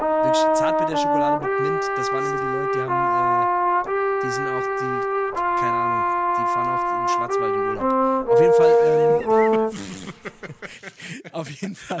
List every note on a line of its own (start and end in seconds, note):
0.00 0.92 D#4
0.92 1.40 D4
1.42 2.88 G4
2.88 3.85 F4
3.86 5.33 G4
5.35 7.28 F4
7.28 7.77 G4
7.79 8.25 C4
8.25 9.22 A#3
9.23 9.72 A3